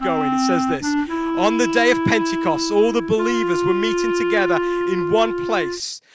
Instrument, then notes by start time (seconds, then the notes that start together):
clarinet
0.00 C4
0.80 D4
1.06 E4
3.15 F4